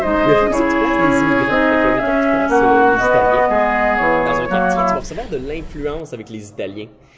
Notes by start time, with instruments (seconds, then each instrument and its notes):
0.00 bassoon G#3, clarinet D#4, oboe C5, flute D#5
0.26 clarinet G#4
0.48 bassoon C#3, clarinet E4, oboe G#4, flute C#5
0.97 bassoon C#4
1.48 bassoon C4, clarinet D#4, flute D#5
1.98 clarinet C#4, bassoon C#4, flute E5
2.48 bassoon A#3, oboe F#4, flute F#5
2.98 bassoon B3, clarinet B3, flute D#5
3.49 bassoon G#3, oboe G#4
3.96 bassoon E3, flute C#5
4.48 bassoon F#3, clarinet A#3, oboe F#4
4.76 oboe E4